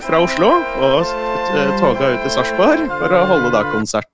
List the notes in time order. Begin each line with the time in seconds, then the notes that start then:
0.00 C4 E4 C5 G5
0.49 A#3
0.98 A3 F4 A5
1.48 G3
1.93 A3 E4 G5
2.87 D3 F4 F5
3.35 B4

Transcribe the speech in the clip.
fra Oslo og toga ut til Sarpsborg for å holde da konsert